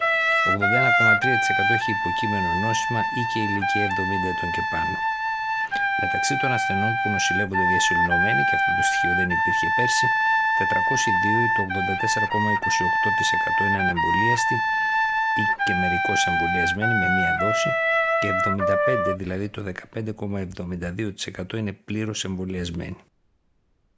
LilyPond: \new Staff \with { instrumentName = "trumpet" } { \time 4/4 \tempo 4 = 100 e''4 f''4 g''4 a''4~ | a''2 g''8 a''4.~ | a''4. g''2~ g''8~ | g''8 a''4 g''2 a''8~ |
a''2.~ a''8 g''8 | a''8 ais''8 a''2 g''16 ais''8. | a''2 g''2 | fis''4 e''2 d''4 | }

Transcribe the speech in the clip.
81,3% έχει υποκείμενο νόσημα ή και ηλικία 70 ετών και πάνω. Μεταξύ των ασθενών που νοσηλεύονται διασυλληνωμένοι, και αυτό το στοιχείο δεν υπήρχε πέρσι, 402 ή το 84,28% είναι ανεμβολίαστοι ή και μερικώς εμβολιασμένοι με μία δόση και 75 δηλαδή το 15,72% είναι πλήρως εμβολιασμένοι.